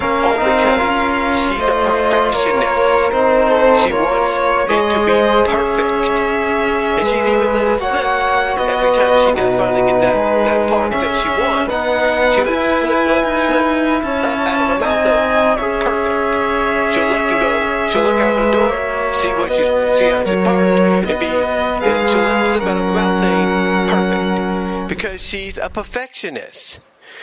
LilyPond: <<
  \new Staff \with { instrumentName = "violin" } { \time 4/4 \tempo 4 = 77 f''2 dis''4 cis''4 | c''4 cis''4 dis''4 e''4~ | e''2 fis''4 dis''4 | b'2 e''4 fis''4 |
gis''2 a''4 gis''4 | e''1~ | e''4 dis''4 cis''4 dis''4 | f''4 fis''2. | }
  \new Staff \with { instrumentName = "flute" } { \time 4/4 ais'2 c''4 ais'4~ | ais'8 a'8 ais'8 cis''4 c''8 cis''4~ | cis''4 b'4 cis''4 b'4 | fis'4 gis'2 b'4~ |
b'2 cis''4 dis''4 | cis''2. b'4 | cis''4 b'4 ais'4 b'4~ | b'4 ais'2. | }
  \new Staff \with { instrumentName = "trombone" } { \time 4/4 cis'8 dis'8 f'2. | dis'4 f'4 gis'2~ | gis'2 fis'2 | dis'2 cis'4 dis'4 |
e'2. dis'4 | gis'1 | fis'1 | gis'4 cis'2. | }
  \new Staff \with { instrumentName = "cello" } { \time 4/4 ais8 c'8 cis'4 a4 ais4 | c'4 ais4 gis4 cis'4~ | cis'4 gis4 ais4 b4 | b,4 gis4 cis'4 b4 |
e'4 dis'4 cis'4 c'4 | cis'2. gis4 | ais4 b4 fis4 b4 | gis4 fis2. | }
>>